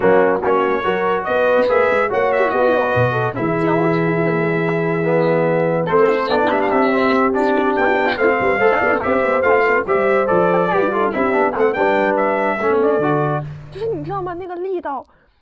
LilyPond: <<
  \new Staff \with { instrumentName = "trumpet" } { \time 4/4 \tempo 4 = 143 fis'4 cis''2 dis''4 | e''4 fis''8 e''8 dis''2 | e''1~ | e''2 c''4 d''8 e''16 f''16 |
e''4. d''4 g''4 f''8~ | f''4. e''4 f''4 e''8~ | e''8 d''2 e''4 fis''8 | g''4 e''4. d''4. | }
  \new Staff \with { instrumentName = "horn" } { \time 4/4 cis'4 fis'4 ais'4 b'4~ | b'4 cis''4 b'4. a'8 | gis'1~ | gis'2 a'4. g'8~ |
g'2.~ g'8 c''8 | b'8 c''8 d''8 c''4. b'8 c''8~ | c''4. b'8 a'8 g'4 a'8 | b'2 a'2 | }
  \new Staff \with { instrumentName = "trombone" } { \time 4/4 ais4 cis'4 fis'2 | gis'4 fis'2. | e'1 | b2 c'4 d'4~ |
d'8 c'4 d'2 c'8~ | c'8 a'4 g'4 f'4 g'8~ | g'8 a'4 g'8 f'8 e'8 d'8 c'8 | d'2 cis'4 fis'4 | }
  \new Staff \with { instrumentName = "tuba" } { \time 4/4 fis4 ais4 fis4 b4 | ais8 gis8 ais4 b4 b,4 | e1~ | e2 a4 b4 |
c'2~ c'8 b4 a8 | g8 a8 b8 c'8 b8 a4 g8~ | g8 f4 g4 c'8 b8 a8 | g2 a4 d4 | }
>>